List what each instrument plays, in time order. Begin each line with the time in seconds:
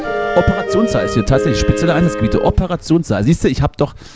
0.00 tuba G#3, viola A#4, clarinet D5 F5
0.64 tuba G3, clarinet D#5
1.25 tuba G#3, viola D#4, clarinet G#4 C5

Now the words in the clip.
Operationssaal ist hier tatsächlich spezielle Einsatzgebiete. Operationssaal. Siehst du, ich habe doch,